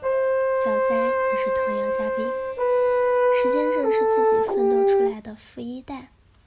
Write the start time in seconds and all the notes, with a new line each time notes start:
0.02 C5
2.57 B4
3.84 A4
4.49 G4